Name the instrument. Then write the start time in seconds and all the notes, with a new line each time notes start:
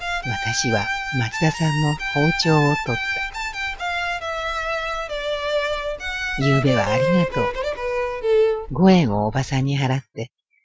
violin
0.00 F5
0.22 G5
1.32 A5
1.53 A#5
1.99 G5
2.42 A5
2.86 G5
3.34 A5
3.53 G5
3.79 F5
4.21 E5
5.08 D5
5.99 F#5
6.41 E5
6.66 D5
6.85 C5
7.31 B4
7.54 C5
7.63 D5
7.76 B4
8.21 A4